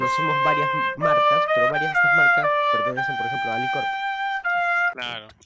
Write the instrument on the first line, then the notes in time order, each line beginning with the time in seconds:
trumpet
0.00 C5
1.01 D5
1.47 D#5
1.73 G5
1.94 F5
2.42 D5
2.96 G5
4.43 F5